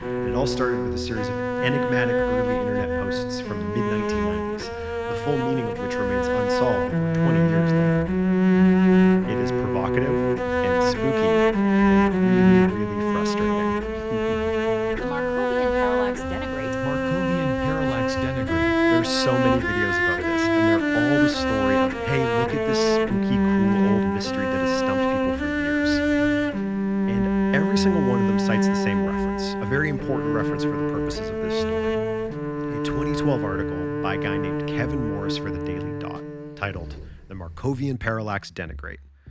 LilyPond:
\new Staff \with { instrumentName = "cello" } { \time 4/4 \tempo 4 = 52 b,4 b2 gis4 | ais4 b4 e4 fis4 | b,4 b8 a8 g8 fis8 gis4 | a4 b4 c'2 |
e'8 c'8 f'8 e'8 d'8 c'8 ais8 a8 | g4 c'4 d'4 g4~ | g2 d4 a4 | d1 | }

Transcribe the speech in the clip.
And it all started with a series of enigmatic early internet posts from the mid 1990s, the full meaning of which remains unsolved over 20 years later. It is provocative and spooky and really, really frustrating. The Markovian parallax denigrate Markovian parallax denigrate. There's so many videos about this, and they're all the story of, hey, look at this spooky, cool old mystery that has stumped people for years. And every single one of them cites the same reference, a very important reference for the purposes of this story. A 2012 article by a guy named Kevin Morris for the Daily Dot, titled The Markovian Parallax Denigrate